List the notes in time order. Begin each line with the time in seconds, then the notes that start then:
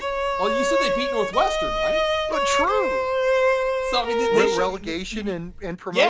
0.00 C#5
1.33 D#5
2.33 C#5
2.68 C5
4.03 A#4